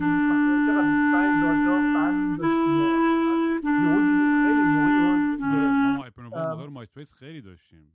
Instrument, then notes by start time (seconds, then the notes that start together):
clarinet
0.00 D4
2.39 E4
3.62 D4
5.38 C#4